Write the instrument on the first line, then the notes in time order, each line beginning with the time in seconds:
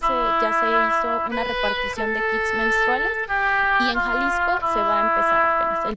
oboe
0.01 E4
1.30 B4
1.96 A4
3.28 G4
3.94 F4
4.60 E4